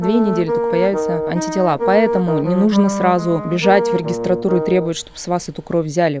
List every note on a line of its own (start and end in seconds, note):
0.00 0.45 A3
0.46 0.91 A#3
0.91 1.33 D#3
1.33 1.78 D#4
1.78 2.23 A#3
2.26 2.43 D#3
2.43 2.66 F3
2.71 3.15 G3
3.15 3.60 G#3
3.61 4.02 A#3
4.02 4.46 A#2
4.46 4.91 D#3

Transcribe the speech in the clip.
две неделе только появятся антитела. Поэтому не нужно сразу бежать в регистратуру и требовать, чтобы с вас эту кровь взяли,